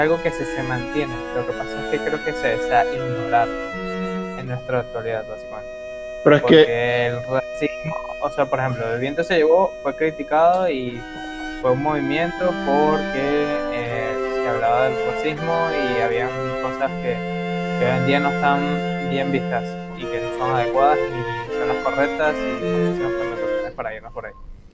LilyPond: <<
  \new Staff \with { instrumentName = "violin" } { \time 4/4 \tempo 4 = 81 gis''2 fis''2 | e''2 dis''2~ | dis''1~ | dis''2~ dis''8. fis''4 g''16~ |
g''2~ g''8. e''4 f''16~ | f''8. g''4 e''4 f''4~ f''16~ | f''2. dis''8 cis''16 d''16 | c''8 ais'8 f''4 dis''4 cis''8 c''8 | }
  \new Staff \with { instrumentName = "violin" } { \time 4/4 b'4 cis''2 b'4~ | b'4 ais'4 b'2~ | b'1~ | b'1~ |
b'8. d''2 c''4~ c''16~ | c''8. d''4 c''2~ c''16~ | c''2. ais'4 | a'8 ais'8 a'8 ais'8 c''8 a'8 f'4 | }
  \new Staff \with { instrumentName = "viola" } { \time 4/4 e'2. dis'4 | e'4 fis'2.~ | fis'1~ | fis'2.~ fis'8. e'16~ |
e'4.~ e'16 d'4 g'4 a'16~ | a'8. g'2 a'4~ a'16~ | a'2. f'4~ | f'4 dis'8 cis'8 c'8 f'4 dis'8 | }
  \new Staff \with { instrumentName = "cello" } { \time 4/4 e'8 dis'8 cis'8 b8 a4 b4 | cis'4 fis4 b2~ | b1~ | b2~ b8. dis'4 e'16~ |
e'8. g4 b4 c'4 a16~ | a8. b4 c'4 f4~ f16~ | f2. ais4 | f'4 c'8 ais8 a8 f8 ais4 | }
>>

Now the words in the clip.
algo que se, se mantiene. Lo que pasa es que creo que se desea ignorar en nuestra actualidad, básicamente. Pero es que, Porque el racismo, o sea, por ejemplo, el viento se llevó, fue criticado y fue un movimiento porque eh, se hablaba del racismo y habían cosas que, que hoy en día no están bien vistas y que no son adecuadas ni son las correctas y muchísimas connotaciones para irnos por ahí.